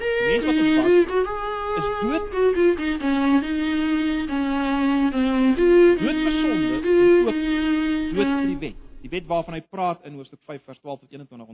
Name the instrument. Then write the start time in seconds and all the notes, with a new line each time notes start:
viola
0.00 A#4
0.41 D#4
0.83 F4
1.09 F#4
1.24 G#4
2.32 F#4
2.55 F4
2.78 D#4
3.00 C#4
3.41 D#4
4.28 C#4
5.11 C4
5.57 F4
5.96 D#4
6.83 F4
7.27 D#4
8.15 C#4